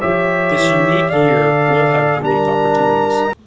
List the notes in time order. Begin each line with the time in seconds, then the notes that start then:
0.00 F3 G4 C#5 E5
0.56 E3
1.08 D3 A4 D5 F5
2.21 G3 D4 A#4 A#5